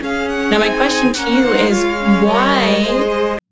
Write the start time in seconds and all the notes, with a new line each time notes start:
0.00 C#4 G#4 F5
0.29 F#5
0.58 C4 D#4 G#5
1.13 A#3 C#4 A#4 F#5
1.43 D#4 C5
1.67 G#3 F4 C#5 F5
1.99 C#4
2.26 G3 A#4 D#5
2.81 G#3 G#4 C5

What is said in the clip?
Now, my question to you is why